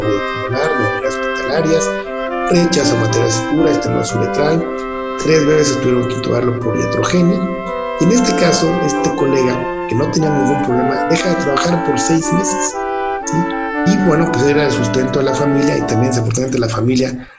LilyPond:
<<
  \new Staff \with { instrumentName = "flute" } { \time 4/4 \tempo 4 = 118 dis''4 g''4 e''4 d''4 | e''8 f''8 g''2 f''4~ | f''4 e''2.~ | e''4 d''4 e''2 |
f''4 g''4 a''2 | g''4 f''4 e''8 f''8 g''4 | a''4 g''4 a''8 g''8 fis''4~ | fis''4 e''2 fis''4 | }
  \new Staff \with { instrumentName = "oboe" } { \time 4/4 c''4 d''4 c''4 b'4 | c''8 d''8 c''2. | b'4 c''2.~ | c''4 d''4 c''2~ |
c''1 | b'4 a'4 g'4 a'4 | d''8 c''8 b'4 a'2 | b'2 a'2 | }
  \new Staff \with { instrumentName = "clarinet" } { \time 4/4 g'1~ | g'8 f'8 e'8 f'8 g'8 e'8 f'8 a'8 | g'1~ | g'1 |
a'4 g'4 f'4. e'8 | d'4 c'8 d'8 e'2 | fis'4 g'4 e'4 d'4~ | d'2 cis'4 a4 | }
  \new Staff \with { instrumentName = "bassoon" } { \time 4/4 c'4 b4 c'4 g4 | c'4. d'8 e'8 c'8 d'4 | g4 c'2.~ | c'4 b4 c'4 b4 |
a8 g8 f8 e8 f2 | g4 a8 b8 c'4 cis'4 | d'4 e'4 cis'4 d'8 cis'8 | b8 a8 g4 a4 d4 | }
>>